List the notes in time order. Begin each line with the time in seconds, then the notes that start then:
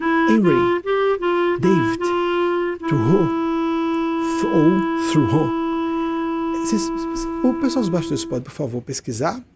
0.00 E4
0.41 F4
0.83 G4
1.19 F4
1.59 E4
1.97 F4
2.80 E4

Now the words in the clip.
Henry David Thoreau ou Thoreau, o pessoal dos bastidores pode, por favor, pesquisar.